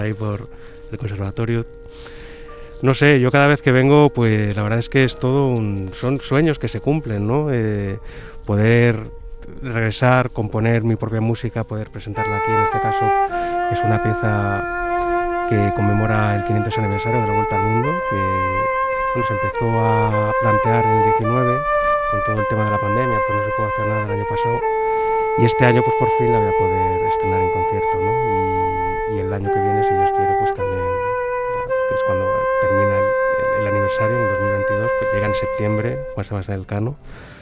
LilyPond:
\new Staff \with { instrumentName = "flute" } { \time 4/4 \tempo 4 = 53 ais'1~ | ais'1~ | ais'2~ ais'8. a'8 g'8 f'16~ | f'2~ f'8. a'4 c''16~ |
c''4~ c''16 ais'8 c''8 a'8 d''4 c''16~ | c''4~ c''16 ais'8 a'2~ a'16~ | a'2 g'4 b'4 | c''1 | }